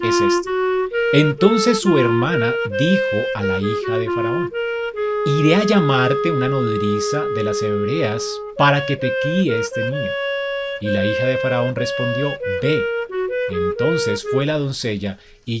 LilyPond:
\new Staff \with { instrumentName = "clarinet" } { \time 4/4 \tempo 4 = 133 f'4 fis'4 ais'4 a'4 | f'4 ais'4 c''4. ais'8 | gis'8 fis'8 f'4 ais'4 gis'4~ | gis'1~ |
gis'2. cis''4 | c''4 ais'8 c''8 cis''2 | c''2 cis''4. b'8 | ais'4 fis'8 b'8 gis'8 ais'4 gis'8 | }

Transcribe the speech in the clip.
es este. Entonces su hermana dijo a la hija de Faraón, iré a llamarte una nodriza de las hebreas para que te críe este niño. Y la hija de Faraón respondió, ve. Entonces fue la doncella y